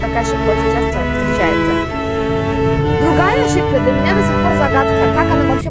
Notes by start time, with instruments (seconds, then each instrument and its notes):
0.00 cello A3, viola C#4, violin A4 E5
0.92 cello G#3, viola B3, violin B4
1.39 viola E4
1.86 cello A3, viola C#4, violin A4
2.80 cello D3, viola D4, violin F#5
3.75 cello G3, violin B4 E5
4.69 cello A3, viola C#4, violin A4
5.15 violin E4